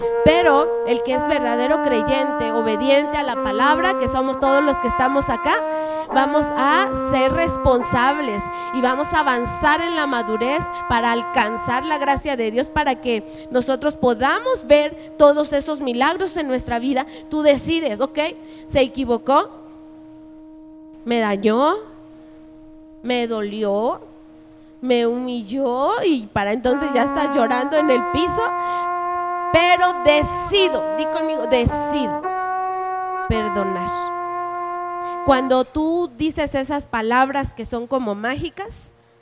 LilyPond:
\new Staff \with { instrumentName = "trombone" } { \time 4/4 \tempo 4 = 54 ais4 d'2 c'4 | f'4 dis'8 d'8 c'4 f'4~ | f'2. dis'4~ | dis'1~ |
dis'1~ | dis'1 | cis'4 f'2~ f'8 dis'8~ | dis'8 d'8 fis'4 f'2 | }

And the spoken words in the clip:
Pero el que es verdadero creyente, obediente a la palabra, que somos todos los que estamos acá, vamos a ser responsables y vamos a avanzar en la madurez para alcanzar la gracia de Dios, para que nosotros podamos ver todos esos milagros en nuestra vida. Tú decides, ¿ok? ¿Se equivocó? ¿Me dañó? ¿Me dolió? ¿Me humilló? Y para entonces ya estás llorando en el piso. Pero decido, di conmigo, decido perdonar. Cuando tú dices esas palabras que son como mágicas,